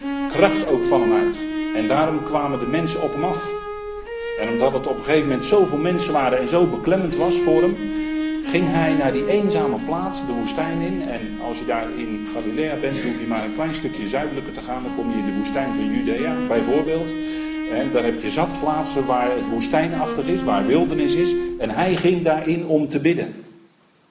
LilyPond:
\new Staff \with { instrumentName = "viola" } { \time 4/4 \tempo 4 = 89 cis'8 dis'8 f'4 dis'4 gis'4~ | gis'2 ais'4 gis'4~ | gis'2~ gis'8 f'4 dis'8~ | dis'8 cis'4 gis4 cis'4.~ |
cis'8 dis'2.~ dis'8~ | dis'2 cis'2 | b8 cis'8 dis'2 cis'4~ | cis'4. c'16 ais16 c'4 f'4 | }